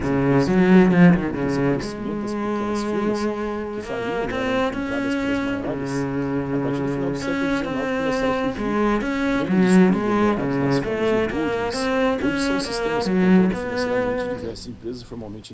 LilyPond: \new Staff \with { instrumentName = "cello" } { \time 4/4 \tempo 4 = 133 cis4 fis4 f8 dis8 cis4 | gis1~ | gis8 ais4 c'4 cis'4.~ | cis'8 cis2.~ cis8 |
cis'4 c'2 gis4 | cis'4 fis4 gis4 cis4 | a4 ais4 c'4 cis'4 | ais4 fis4 b2 | }